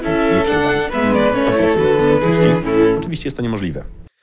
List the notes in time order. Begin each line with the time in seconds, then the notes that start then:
0.00 C#4 E4 A4 E5
0.46 D4 F#5
0.89 G#3 B3 B4 E5
1.13 D5
1.33 A3 C#4 C#5
1.54 E4 A4
1.76 D3 F#4 B4
2.00 B3
2.20 E3 E4 G#4
2.39 D4
2.62 A2 C#4 E4 A4